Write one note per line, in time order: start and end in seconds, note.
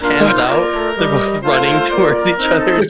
0.00 0.46 A#2
0.00 0.24 D4
0.00 0.47 F4
0.00 0.24 A#4
0.24 0.46 D#4
0.24 0.46 C5
0.46 0.72 A#3
0.46 0.93 F4
0.46 1.41 A#4
0.46 0.93 D5
0.73 0.95 A3
0.95 1.43 G3
0.95 1.41 G4
0.95 1.42 D#5
1.41 1.90 A3
1.41 2.36 F4
1.41 2.12 C5
1.41 1.90 F5
1.90 2.37 A#3
1.90 2.37 D5
2.14 2.58 A#4
2.37 2.81 C4
2.37 2.81 D#4
2.37 2.81 D#5
2.58 2.81 A4